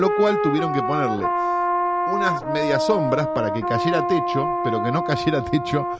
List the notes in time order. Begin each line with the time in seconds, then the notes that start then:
0.00 G#4
0.57 F#4
1.21 F4
2.42 D#4
3.61 F4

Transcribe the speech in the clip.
lo cual tuvieron que ponerle unas medias sombras para que cayera techo, pero que no cayera techo